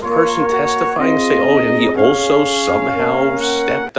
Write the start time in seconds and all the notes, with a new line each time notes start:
0.00 A#3 F4 A#4 C#5
0.51 F#4
0.98 C4 F4 G#4 D#5
1.46 D#4
1.93 C#4 F5
2.93 A#3 A#4
3.40 F#5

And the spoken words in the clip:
person testifying say, "Oh, and he also somehow stepped